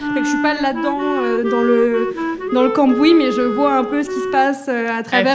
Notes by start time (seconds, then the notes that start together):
0.00 D4
0.72 E4
0.95 F#4
1.40 G4
1.90 F#4
2.13 E4
2.37 F#4
2.48 G#4
2.56 A4
2.86 G#4
4.03 F#4